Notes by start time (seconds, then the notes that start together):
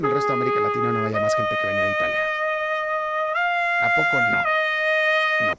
0.03 G#4
1.12 D#5
3.34 F5
4.44 D#5